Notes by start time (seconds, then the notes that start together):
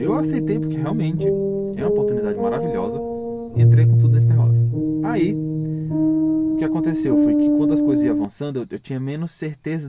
0.00 D#3
1.18 G3
1.79 G#3
2.36 A#3
3.55 A#2
4.72 D#3
5.90 D#4
7.07 D4